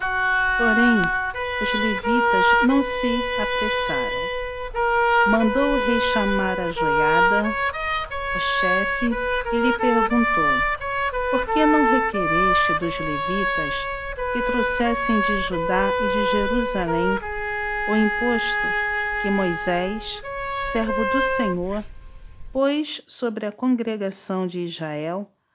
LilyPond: \new Staff \with { instrumentName = "oboe" } { \time 4/4 \tempo 4 = 89 fis'2 b'4 ais'4 | b'2. ais'4 | b'2 ais'4 cis''8 dis''8 | cis''4. b'8 ais'8 a'8 d''4 |
cis''8 b'8 a'4 d''4 cis''4~ | cis''4 b'4 cis''4 b'4~ | b'4 ais'8 gis'2~ gis'8~ | gis'2 cis''4 c''4 | }